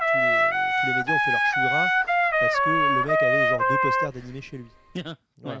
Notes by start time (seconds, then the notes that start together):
0.00 E5
0.51 F#5
1.06 G#5
1.52 F#5
2.07 F5
2.31 D#5
2.54 C#5
3.08 D#5
3.59 C5